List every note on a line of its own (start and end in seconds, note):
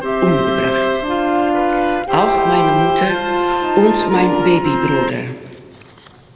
0.00 1.01 C4
0.00 1.03 G4
0.00 1.53 C5
0.00 1.06 E5
1.01 2.02 D4
1.01 2.05 F4
1.08 2.06 F5
1.53 2.04 B4
2.05 3.09 E4
2.05 3.06 G4
2.05 4.08 C5
2.05 3.08 G5
3.06 5.09 F4
3.06 3.60 F4
3.06 4.09 A5
3.60 4.11 D#4
4.08 4.61 D4
4.08 4.59 A#4
4.08 5.10 A#5
4.61 5.10 C4
4.61 5.10 C5